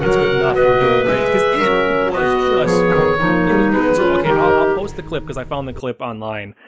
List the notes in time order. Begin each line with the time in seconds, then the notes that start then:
0.00 F#3 F#4 A#4 F#5
0.54 B3 B4 D#5
0.79 A#3
1.05 G#3 G#4 E5
1.58 F#3 C#4 A#4
2.13 B3 F#4 D#5
2.64 F3 G#4 C#5
2.94 D#3
3.19 F3 A#3 D#4
3.48 G3
3.72 G#3 B3 B4
3.96 C#4 F4
4.24 D#3 D#4 G4 A#4